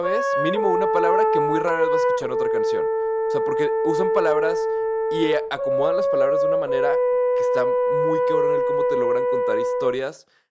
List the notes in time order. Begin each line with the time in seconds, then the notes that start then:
0.02 C#5
0.54 A4
1.65 B4
2.21 A4
5.55 C#5
6.66 B4